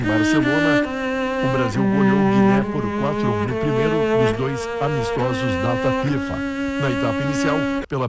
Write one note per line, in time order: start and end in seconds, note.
0.03 0.43 D#4
0.43 0.84 D4
0.84 1.71 C4
1.75 2.62 G3
2.62 3.49 G#3
3.49 4.34 A3
4.34 5.20 A#3
5.20 6.07 C4
6.08 7.82 C#4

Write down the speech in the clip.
Barcelona, o Brasil goleou Guiné por 4 a 1 no primeiro dos dois amistosos data FIFA. Na etapa inicial, pela